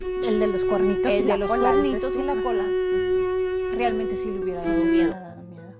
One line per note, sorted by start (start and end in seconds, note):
0.01 1.42 F#4
1.42 1.88 G4
1.88 4.62 F#4
4.64 5.12 E4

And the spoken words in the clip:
El de los cuernitos el y la de los cola, cuernitos y la cola, realmente sí le hubiera Sí, dado le miedo. hubiera dado miedo.